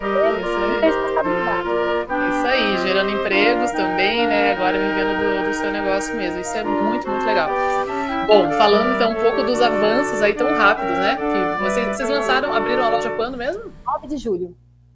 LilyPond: <<
  \new Staff \with { instrumentName = "flute" } { \time 4/4 \tempo 4 = 145 dis''4 d''4 c''2 | d''4 g''4 dis''2 | f''4 g''4 f''4 g''4~ | g''2.~ g''8 f''8 |
ais''4 a''4 g''4 a''8 g''8 | f''4 e''4. d''4.~ | d''4 fis''4 g''4 fis''4 | e''2 d''2 | }
  \new Staff \with { instrumentName = "oboe" } { \time 4/4 ais'2. a'4 | ais'4 g'2 c''4 | ais'1~ | ais'1~ |
ais'4 c''4 d''4 e''4~ | e''8 d''4. cis''4 a'4~ | a'4 d''4 e''4 d''4~ | d''4 cis''4 a'2 | }
  \new Staff \with { instrumentName = "clarinet" } { \time 4/4 g'4 f'4 g'4 f'4~ | f'4 d'4 dis'8 f'8 g'4 | f'4 dis'4 d'4 dis'4~ | dis'1 |
f'4 fis'4 g'4. e'8 | f'8 a'8 ais'4 a'8 g'8 fis'4~ | fis'4 a'4 ais'4 a'4 | b'4 a'8 g'8 fis'2 | }
  \new Staff \with { instrumentName = "bassoon" } { \time 4/4 g8 a8 ais4 dis4 f4 | ais4 b4 c'2 | d'4 dis'4 ais4 dis4~ | dis2. dis'4 |
d'4 c'4 b4 cis'4 | d'4 g4 a4 d4~ | d4 d'4 cis'4 d'4 | g4 a4 d2 | }
>>